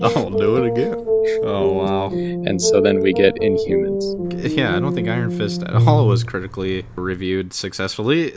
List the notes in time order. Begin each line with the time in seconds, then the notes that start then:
0.00 A#3
0.32 A3
0.54 A#3
1.05 A3
1.58 G3
2.10 F3
2.61 A3
3.12 A#3
3.39 A3
3.68 G3
4.18 F3
4.41 D#3
4.67 F3
5.72 A#2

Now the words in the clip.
I'll, I'll do it again." Oh wow! and so then we get Inhumans. Yeah, I don't think Iron Fist at all was critically reviewed successfully.